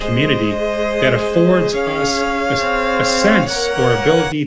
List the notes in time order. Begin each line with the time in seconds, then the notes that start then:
0.00 G#3 G#4 C5 D#5
1.72 C#4 C#5 F5
2.60 C4
3.47 A#3 A#4 F#5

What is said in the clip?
community that affords us a, a sense or ability